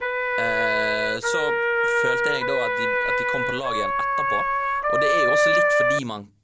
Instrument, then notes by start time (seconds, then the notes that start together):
trumpet
0.00 B4
1.23 A#4
2.39 B4
3.63 C#5
4.83 D5